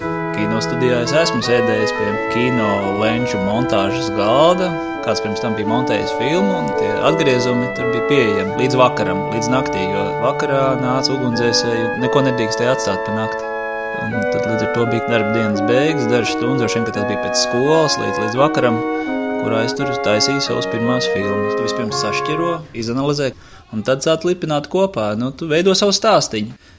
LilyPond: <<
  \new Staff \with { instrumentName = "trumpet" } { \time 4/4 \tempo 4 = 85 b'4. cis''8 dis''4 e''4 | fis''4 g''2. | fis''2 e''2 | fis''1 |
gis''4 a''2 gis''4 | fis''4 f''4 fis''2 | gis''2 fis''2 | f''4 dis''2 cis''4 | }
  \new Staff \with { instrumentName = "horn" } { \time 4/4 gis'4. a'8 b'4 e'4 | b'2. a'4~ | a'4 b'2 a'4~ | a'1 |
b'4 cis''2. | d''4 cis''4. b'8 ais'4 | dis''4 cis''8 b'8 ais'4 gis'4~ | gis'4 ais'4 gis'2 | }
  \new Staff \with { instrumentName = "trombone" } { \time 4/4 e'2 fis'8 gis'16 a'4~ a'16 | fis'8 dis'8 e'2. | d'2. cis'4 | d'1~ |
d'4 e'2. | b'8 a'8 gis'4 fis'8 gis'8 fis'4~ | fis'4 f'4 fis'4 dis'4 | cis'4. c'16 ais16 c'4 f'4 | }
  \new Staff \with { instrumentName = "tuba" } { \time 4/4 e2 b4 cis'4 | dis'8 b8 e'2 cis'4 | d'8 cis'8 b8 a8 g4 a4 | d2. d'4 |
b4 a2. | b4 cis'4 d'4 dis'8 cis'8 | b4 cis'4 dis'4 c'4 | cis'4 fis4 gis4 cis4 | }
>>